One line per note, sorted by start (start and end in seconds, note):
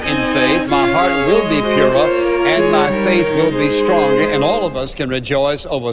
0.00 0.66 C4
0.00 0.68 D#4
0.00 0.63 D#5
0.00 0.65 G#5
0.66 1.29 C#4
0.66 0.96 F4
0.66 1.62 C#5
0.66 1.28 F5
0.96 1.59 G#4
1.28 1.92 G#3
1.28 1.91 D#5
1.62 1.92 F#4
1.62 2.24 C5
1.92 2.55 A#3
1.92 2.87 F4
1.92 3.51 C#5
2.24 2.56 A#4
2.55 2.87 G#3
2.55 2.88 G#4
2.87 3.19 G3
2.87 4.76 D#4
2.87 3.52 A#4
3.21 3.50 D#3
3.50 4.76 G#3
3.50 4.78 G#4
3.50 4.77 C5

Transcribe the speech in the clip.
in faith. My heart will be purer and my faith will be stronger. And all of us can rejoice over